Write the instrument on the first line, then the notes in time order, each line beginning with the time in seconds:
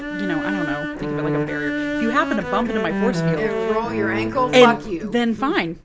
cello
0.00 D4
1.00 D3
1.47 D4
2.16 C#4
2.42 B3
2.66 A3
2.89 G3
3.14 E3
3.37 A3
3.84 A2
4.34 D3